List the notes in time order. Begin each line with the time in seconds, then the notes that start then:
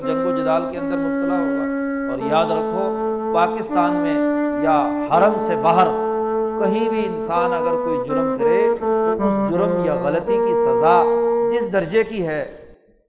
0.00 C4
0.75 C#4
2.19 A3
3.68 D4
5.11 A3
7.31 B3
8.08 C4
8.38 A#3
8.79 A3
9.18 G3
9.51 F3
10.24 A#3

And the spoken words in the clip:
جنگ و جدال کے اندر مبتلا ہوگا۔ اور یاد رکھو، پاکستان میں یا حرم سے باہر کہیں بھی انسان اگر کوئی جرم کرے تو اس جرم یا غلطی کی سزا جس درجے کی ہے،